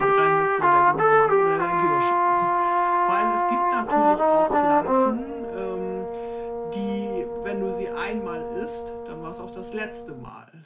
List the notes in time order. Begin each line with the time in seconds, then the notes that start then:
0.00 G4
0.62 F4
0.99 A4
1.29 G4
1.60 F4
3.89 D4
4.18 D#4
4.52 D4
4.87 C4
5.13 A#3